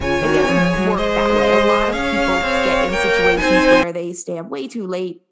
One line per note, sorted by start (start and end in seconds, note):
0.00 0.21 C#3
0.00 0.24 F4
0.00 0.97 C#5
0.00 0.96 G#5
0.21 0.45 D#3
0.21 0.48 F#4
0.48 0.74 F3
0.48 2.90 G#4
0.76 0.97 F#3
0.96 1.93 G#3
0.96 1.92 C5
0.96 1.92 D#5
1.92 2.41 C#4
1.92 3.37 C#5
1.92 2.89 F5
2.41 2.88 C4
2.88 3.36 A#3
2.88 3.37 A#4
2.88 3.37 G5
3.37 3.83 C4
3.37 3.83 D#4
3.37 3.83 C5
3.37 3.83 G#5